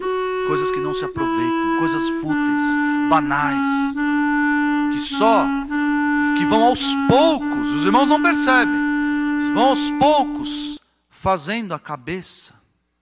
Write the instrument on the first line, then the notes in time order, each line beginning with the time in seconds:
clarinet
0.00 F#4
1.14 E4
2.25 D4
3.39 C#4
3.93 D4
5.09 C#4
5.67 D4
6.77 C#4
7.37 D4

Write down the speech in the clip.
Coisas que não se aproveitam, coisas fúteis, banais, que só, que vão aos poucos, os irmãos não percebem, vão aos poucos fazendo a cabeça